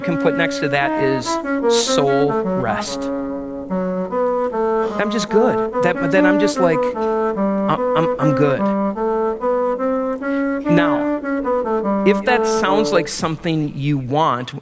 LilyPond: \new Staff \with { instrumentName = "bassoon" } { \time 4/4 \tempo 4 = 147 cis'2 dis'4 e'8 cis'8 | ais8 c'8 cis'8 a8 fis8 gis8 cis4~ | cis4 fis4 b4 a4 | gis4 a4 b8 cis'8 d'4 |
c'8 b8 a4 g4 b4 | c'4 g4 a4 b4 | c'4 cis'4 d'4. cis'8 | b8 a8 g4 a4 d4 | }